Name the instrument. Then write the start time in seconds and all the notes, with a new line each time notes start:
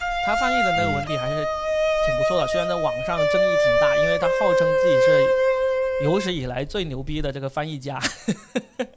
violin
0.00 F5
1.06 D#5
3.17 D5
4.21 C5